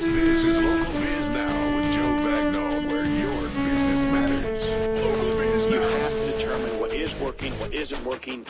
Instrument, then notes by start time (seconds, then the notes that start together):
viola
0.00 E4
0.92 D4
3.53 C#4
4.42 A3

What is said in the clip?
This is Local Biz Now with Joe Vagnone, where your business matters. Local Biz You Now. have to determine what is working, what isn't working.